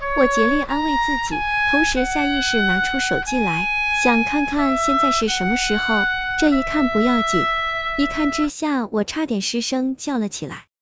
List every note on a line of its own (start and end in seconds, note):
0.00 0.65 C#5
0.69 1.31 A#5
1.31 1.96 G#5
1.96 3.26 F#5
3.26 4.56 G#5
4.57 5.22 E5
5.27 6.51 F#5
6.51 8.47 E5